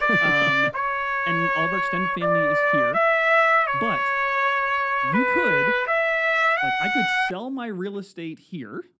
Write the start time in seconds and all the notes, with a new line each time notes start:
0.00 D5
0.74 C#5
2.21 D5
2.93 E5
3.67 C#5
5.13 B4
5.86 E5
6.57 F#5